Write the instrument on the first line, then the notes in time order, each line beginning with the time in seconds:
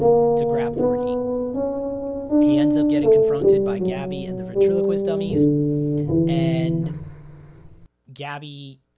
tuba
0.00 A#3
0.78 B3
1.54 C#4
2.29 D4
3.02 A3
3.42 G3
3.79 F#3
4.54 G3
5.32 D3
6.08 E3